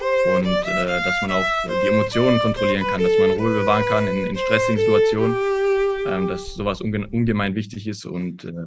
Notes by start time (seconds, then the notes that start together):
0.00 C5
0.44 D5
0.64 E5
0.87 F5
1.28 E5
1.67 C5
2.12 D5
2.56 C5
2.80 B4
2.98 A4
3.38 B4
4.34 C5
4.75 A4
5.18 G4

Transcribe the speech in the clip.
und äh, dass man auch die Emotionen kontrollieren kann, dass man Ruhe bewahren kann in, in stressigen Situationen, ähm, dass sowas unge ungemein wichtig ist und äh,